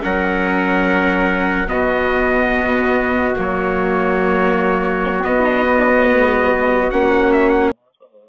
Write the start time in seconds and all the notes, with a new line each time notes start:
0.00 F#3 C#4 A#4 F#5
1.67 B2 B3 F#4 D#5
3.35 F#3 A#3 C#5
5.23 B3 D#5
6.90 A#3 C#4 F#5
7.32 E5
7.49 F#5